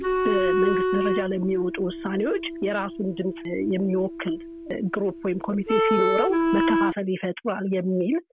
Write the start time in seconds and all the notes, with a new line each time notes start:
0.00 F#4
1.25 E4
5.66 A4
6.29 E4